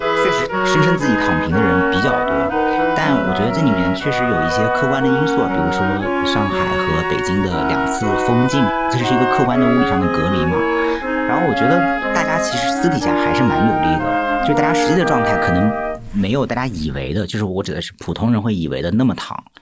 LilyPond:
<<
  \new Staff \with { instrumentName = "flute" } { \time 4/4 \tempo 4 = 120 e''4 cis''4 b'4 cis''4 | dis''8 e''8 fis''4 e''2 | dis''4. e''8 fis''2 | gis''4 ais''2 fis''4~ |
fis''4 gis''4 fis''4 e''8 fis''8 | gis''2~ gis''8 fis''8 f''4 | dis''4 f''8 fis''8 gis''4 g''4 | f''2 dis''2 | }
  \new Staff \with { instrumentName = "oboe" } { \time 4/4 b'4 ais'4 gis'4 fis'4~ | fis'4 b'2 ais'4 | fis'2. ais'4 | cis''2. ais'4 |
b'2 c''4 cis''4 | dis''4 cis''4 gis'2~ | gis'2 ais'2 | c''4 ais'8 gis'8 g'2 | }
  \new Staff \with { instrumentName = "clarinet" } { \time 4/4 gis'4 fis'4 dis'4 cis'4 | b8 cis'8 dis'4 cis'8 b8 cis'4 | b2 cis'4. dis'8 | f'4 fis'2 cis'4 |
fis'4 e'4 fis'4 gis'4~ | gis'8 fis'8 e'4 dis'4 cis'4 | gis4 cis'8 dis'8 f'4. dis'8~ | dis'8 d'16 c'16 d'4 ais2 | }
  \new Staff \with { instrumentName = "bassoon" } { \time 4/4 e4 fis4 gis4 ais4 | b4 dis8 e8 fis2 | b,4 b4 ais4 fis4 | cis'4 fis4 fis'4 e'4 |
dis'4 e'4 dis'4 cis'4 | c'4 ais4 c'4 cis'4 | c'4 cis'4 d'4 dis'4 | gis4 ais4 dis2 | }
>>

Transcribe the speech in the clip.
确实声称自己躺平的人比较多，但我觉得这里面确实有一些客观的因素啊，比如说上海和北京的两次封禁，这是一个客观的物理上的隔离嘛。然后我觉得大家其实私底下还是蛮努力的，就大家实际的状态可能没有大家以为的，就是我指的是普通人会以为的那么躺，